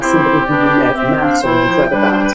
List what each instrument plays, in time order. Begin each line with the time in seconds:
0.00 bassoon C4, clarinet E4, oboe G4, flute C5
0.45 bassoon B3, clarinet D4, flute D5
0.93 clarinet C4, bassoon C4, flute E5
1.18 clarinet D4, flute F5
1.39 bassoon E3, clarinet E4, oboe C5, flute G5
1.66 bassoon F3
1.89 bassoon G3, clarinet D4, oboe B4
2.12 oboe C5
2.23 oboe B4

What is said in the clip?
somebody who you may have met or you've read about